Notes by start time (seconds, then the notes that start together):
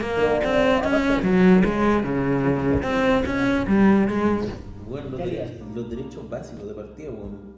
0.00 A#3
0.44 C4
0.83 C#4
1.22 F#3
1.64 G#3
2.03 C#3
2.82 C4
3.25 C#4
3.67 G3
4.07 G#3